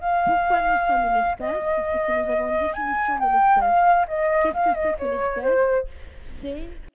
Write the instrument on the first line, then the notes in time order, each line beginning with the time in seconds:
flute
0.00 F5
1.39 D#5
2.73 G#5
3.19 G5
3.60 F5
4.07 D#5
4.53 F5
4.74 D#5
4.98 C#5
5.42 C5